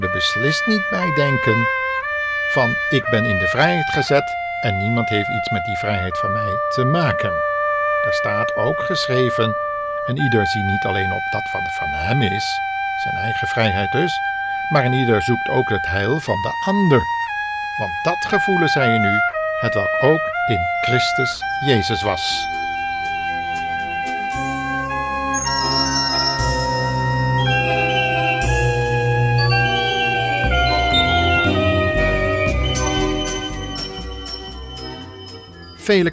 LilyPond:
\new Staff \with { instrumentName = "trumpet" } { \time 4/4 \tempo 4 = 59 d''4 c''4 d''4 dis''8 g''8 | f''2 d''2~ | d''2 g''2~ | g''1 |
ais''4 gis''4 g''8 f''8 dis''4 | f''4 g''2.~ | g''8 gis''8 ais''2 g''4 | gis''4 g''4 f''4 dis''4 | }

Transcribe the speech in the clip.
er beslist niet bij denken van ik ben in de vrijheid gezet en niemand heeft iets met die vrijheid van mij te maken. Daar staat ook geschreven: en ieder zie niet alleen op dat wat van hem is, zijn eigen vrijheid dus, maar een ieder zoekt ook het heil van de ander. Want dat gevoelen zij in u, het welk ook in Christus Jezus was. Vele